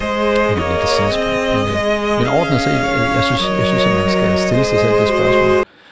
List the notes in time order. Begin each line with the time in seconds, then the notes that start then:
0.00 G#3 G#4 C5 D#5
0.58 A#3 C#5
1.10 C4 D#5
1.69 G#3
2.25 C#4 F5
2.83 C#5
3.38 F#3 A#4 D#5
4.52 G#3 G#4 C5
5.08 F#4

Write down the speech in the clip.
Nu var det lidt et sidespring, men, øh, men ordnet set, øh, jeg, synes, jeg synes, at man skal stille sig selv det spørgsmål.